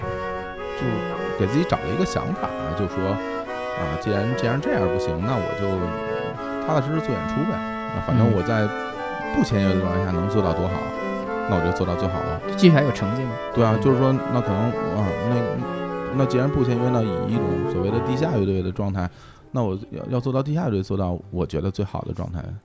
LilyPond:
<<
  \new Staff \with { instrumentName = "clarinet" } { \time 4/4 \tempo 4 = 104 cis''1 | dis''4 e''4 dis''4 cis''4 | b'4 e''4 cis''4 e''4~ | e''2~ e''8 fis''4 g''8~ |
g''8 d''4 e''2 f''8~ | f''8 e''4 d''4 e''8 d''8 cis''8 | d''8 e''4. d''4 cis''8 b'8 | a'8 gis'8 a'4 gis'4 fis'4 | }
  \new Staff \with { instrumentName = "viola" } { \time 4/4 ais'4 b'4 ais'8 b'8 cis''4 | gis'4. ais'8 b'4 ais'4 | fis'4 b'4 a'4 gis'4 | cis''2~ cis''8 d''4. |
c''8 b'8 a'8 g'4 c''8 b'8 a'8~ | a'8 g'8 a'8 b'2 a'8~ | a'8 gis'4 a'8 b'8 a'8 gis'4 | fis'2 f'4 cis'4 | }
  \new Staff \with { instrumentName = "trombone" } { \time 4/4 fis'4 gis'2 fis'4~ | fis'4 e'4 fis'4. e'8 | dis'4 e'2. | a'2.~ a'8 d'8~ |
d'8 g'8 f'8 e'8 d'8 c'4. | d'8 e'8 fis'8 g'8 f'8 e'4.~ | e'4 d'8 cis'8 b4 cis'4~ | cis'4 d'8 b8 gis8 a16 b16 a4 | }
  \new Staff \with { instrumentName = "double bass" } { \time 4/4 fis4. f8 fis8 gis8 ais4 | c'4 cis'4 dis'8 e'8 fis'8 fis8 | b4 gis4 a8 b8 cis'4 | a2~ a8 d'8 c'8 b8 |
a8 g4 c'8 b8 a8 g8 a8 | b8 c'4 g4 gis4 a8 | b8 cis'8 b8 a8 gis8 fis8 f4 | fis4 b,4 cis4 fis,4 | }
>>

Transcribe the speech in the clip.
就给自己找了一个想法，就说啊，既然既然这样不行，那我就嗯踏踏实实做演出呗。那反正嗯我在不签约的状态下能做到多好，那我就做到最好喽。继续还有成绩吗？对啊，嗯就是说，那可能啊，那个那既然不签约，那以一种所谓的地下乐队的状态，那我要要做到地下乐队做到我觉得最好的状态，